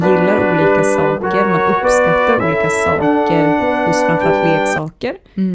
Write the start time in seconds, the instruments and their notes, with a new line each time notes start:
0.00 tuba B3, trombone D4, horn F#4, trumpet B4
0.59 tuba G3, horn B4
1.20 tuba F#3, trombone F#4, horn A#4, trumpet C#5
1.80 tuba B3, horn B4, trumpet D5
2.38 tuba C#4, trombone E4, horn A4, trumpet E5
2.98 trombone D4, tuba D4, trumpet F#5
3.60 tuba B3, horn B4
4.20 tuba G3, trumpet G5